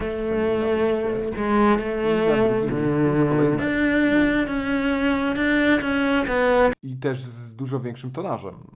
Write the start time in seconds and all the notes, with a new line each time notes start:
0.00 A3
1.36 G#3
1.79 A3
2.70 D3
3.58 D4
4.47 C#4
5.35 D4
5.81 C#4
6.27 B3